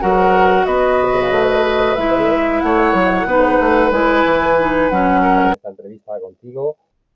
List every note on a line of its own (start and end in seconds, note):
0.00 0.66 F#3
0.00 1.96 F#4
0.00 0.66 A#4
0.00 0.65 F#5
0.65 1.31 B3
0.65 2.62 B4
0.65 1.95 D#5
1.31 1.96 A3
1.95 2.62 G#3
1.95 3.27 E4
1.95 2.60 E5
2.60 2.93 A3
2.60 3.27 C#5
2.60 3.90 F#5
2.93 3.25 F#3
3.25 3.58 B3
3.25 3.92 D#4
3.25 5.22 B4
3.60 3.91 A3
3.91 4.24 G#3
3.91 4.57 E4
3.91 4.89 G#5
4.25 4.90 E3
4.59 4.90 D#4
4.89 5.54 F#3
4.89 5.54 C#4
4.89 5.54 F#5
5.22 5.54 A#4